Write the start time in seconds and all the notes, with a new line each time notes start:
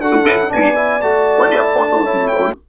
0.00 D4 F#4 A4 F#5
0.24 C#4 E4
0.48 B3 D4 D5 G#5
0.75 E4
1.01 A3 F#4 A5
1.53 E4
1.77 D4
2.03 E4 C#5
2.27 G5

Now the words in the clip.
it. So basically, when there are potholes in the road